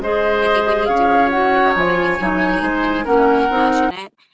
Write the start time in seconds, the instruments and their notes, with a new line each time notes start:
0.00 bassoon G#3, clarinet G#4, oboe C5, flute D#5
0.85 bassoon C#4, oboe C#5, flute F5
1.30 clarinet F#4, flute F#5
1.75 bassoon F3, clarinet F4, flute G#5
2.19 bassoon F#3, clarinet D#4
2.61 bassoon G#3, oboe C5
3.04 bassoon A#3, clarinet C#4, oboe A#4, flute F#5
3.49 bassoon C4, clarinet D#4